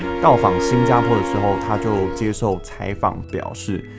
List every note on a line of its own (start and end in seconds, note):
0.00 2.24 A#3
0.00 2.23 C#4
0.00 2.24 F4
0.00 2.22 A#4